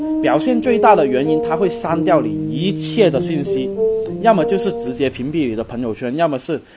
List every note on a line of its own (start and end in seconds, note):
0.00 0.62 D#4
0.63 1.25 G#3
1.25 1.87 A#3
1.88 3.13 D#3
3.13 3.44 F3
3.45 3.75 G3
3.75 4.07 A3
4.07 4.36 F3
4.36 4.98 A#3